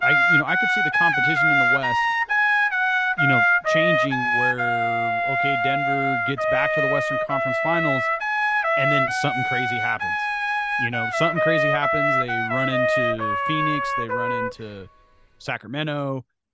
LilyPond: \new Staff \with { instrumentName = "trumpet" } { \time 4/4 \tempo 4 = 132 f''4 fis''4 gis''8 fis''8 f''4 | ais''4 gis''4 fis''4 f''4 | dis''4 gis''4 f''2~ | f''2 dis''2 |
e''2 gis''4 e''4 | fis''2 gis''2 | fis''8 e''8 dis''4 e''4 fis''8 e''8 | dis''4 cis''2 b'4 | }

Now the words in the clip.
I, you know, I could see the competition in the West, you know, changing where okay, Denver gets back to the Western Conference Finals, and then something crazy happens. You know, something crazy happens. They run into Phoenix. They run into Sacramento,